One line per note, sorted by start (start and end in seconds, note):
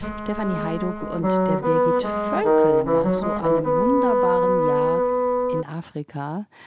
0.02 1.22 G#3
1.22 1.61 F#3
1.61 2.01 B3
2.02 2.42 G#3
2.43 2.83 D#3
2.85 3.03 E3
3.03 3.20 F#3
3.20 3.40 G#3
3.40 3.60 E3
3.63 5.63 B3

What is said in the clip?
Stefanie Heiduk und der Birgit Völkel nach so einem wunderbaren Jahr in Afrika,